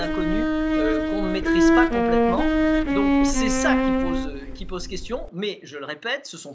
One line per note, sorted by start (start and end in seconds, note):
0.00 1.43 D#4
1.44 1.90 E4
1.90 2.37 A#3
2.37 2.85 D#4
2.85 3.33 C#4
3.33 4.28 C4